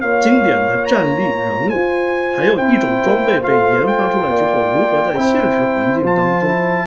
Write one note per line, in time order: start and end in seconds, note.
0.00 1.73 A#3
0.00 2.58 F4
0.00 1.70 C#5
0.00 0.84 F5
0.84 1.69 A#5
1.69 2.59 F4
1.69 4.27 C5
1.69 2.55 G#5
2.56 3.02 C4
2.56 3.41 E4
2.56 3.42 G5
3.04 3.45 A#3
3.41 4.28 A3
3.41 5.13 F4
3.41 3.86 F5
3.87 6.01 G5
4.28 5.13 A#3
4.28 5.15 D5
5.15 6.02 C4
5.15 6.02 E4
5.15 6.86 C5
6.02 6.86 F3
6.02 6.45 F4
6.02 6.86 A5
6.45 6.86 E4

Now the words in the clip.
经典的战例人物。还有一种装备被研发出来之后，如何在现实环境当中